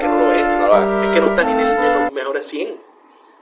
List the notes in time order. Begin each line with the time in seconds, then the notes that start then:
0.00 D4 F4 A4 F5
0.69 G3 G4 A#4 E5
1.37 A3 C4 A4 F5
1.75 B3 D4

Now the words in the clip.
Que no lo es. No lo es. Es que no está ni en, el- en los mejores 100.